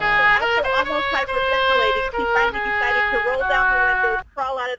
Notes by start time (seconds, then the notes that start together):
0.00 G#4
0.40 A#4
0.63 C5
0.84 C#5
1.27 C5
2.12 A#4
2.52 G#4
3.39 F#4